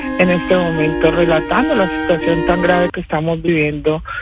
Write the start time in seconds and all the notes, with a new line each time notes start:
0.00 C4 D#4 C5 G#5
0.72 D4 F4 A#4
1.45 D#4 G5
2.19 D4 F4 A#5
2.57 G4